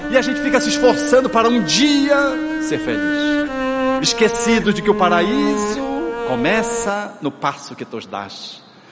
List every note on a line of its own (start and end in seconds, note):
0.00 1.15 D4
1.17 2.90 D#4
2.90 3.46 D4
3.46 4.03 C4
4.03 4.60 A#3
4.62 5.77 G#3
5.77 6.89 A#3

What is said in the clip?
E a gente fica se esforçando para um dia ser feliz. Esquecido de que o paraíso começa no passo que tu dás.